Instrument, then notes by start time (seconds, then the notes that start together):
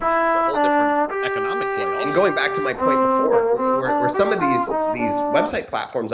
trombone
0.01 E4
0.54 D4
1.09 G4
2.77 C4
3.30 A#3
3.56 C4
3.86 D4
4.14 G4
4.40 F4
4.70 D#4
4.97 D4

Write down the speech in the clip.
it's a whole different economic play also. And going back to my point before, where, where some of these, these website platforms